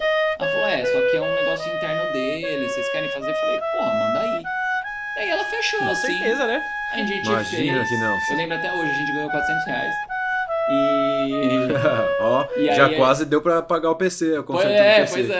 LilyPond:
\new Staff \with { instrumentName = "clarinet" } { \time 4/4 \tempo 4 = 149 dis''4 cis''4 b'4 cis''4 | dis''2 cis''2 | dis''4 e''2 fis''4 | gis''1~ |
gis''2. a''4~ | a''4 gis''2 fis''4 | gis''4 fis''4 e''2 | dis''4 cis''2 b'4 | }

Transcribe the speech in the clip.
Ela falou, é, só que é um negócio interno deles, vocês querem fazer? falei, porra, manda aí. E aí ela fechou, Com assim. certeza, né? A gente Imagina fez. que não. Eu lembro até hoje, a gente ganhou 400 reais. E. Ó, e já aí, quase deu pra pagar o PC, conserto é, do PC.